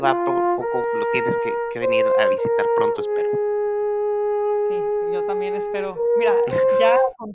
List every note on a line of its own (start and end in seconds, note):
0.02 0.60 F4
0.60 1.78 A#4
1.80 2.38 C5
2.38 2.95 A#4
2.95 5.92 G#4
5.95 6.50 A#4
6.50 7.09 C5